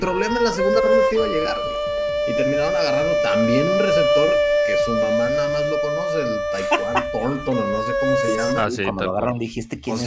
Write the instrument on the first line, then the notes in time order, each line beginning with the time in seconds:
violin
0.00 A#4
0.56 C5
1.16 D5
7.52 C#5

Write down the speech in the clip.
problema en la segunda ronda te iba a llegar, güey. Y terminaron agarrando también un receptor que su mamá nada más lo conoce, el Taekwondo Thornton o no sé cómo se llama. Ah, sí, cuando lo agarraron dijiste quién O es.